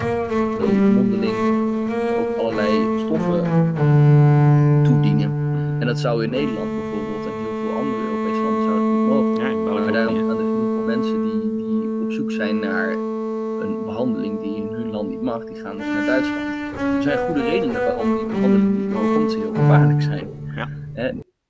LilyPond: \new Staff \with { instrumentName = "double bass" } { \time 4/4 \tempo 4 = 95 ais8 a8 g4 a4 ais4 | a4 f8 e8 d2~ | d2 a2~ | a1~ |
a1~ | a1~ | a4 d'4. cis'8 b8 ais8 | b8 a8 g4 a4 d4 | }